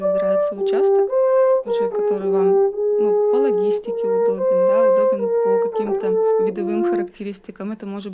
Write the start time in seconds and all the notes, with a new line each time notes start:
0.00 D5
0.56 G4
1.08 C5
1.66 A#4
1.91 G#4
2.19 G4
2.72 G#4
3.85 A#4
4.37 C5
5.18 A#4
5.72 A4
5.87 G4
6.00 A4
6.55 F4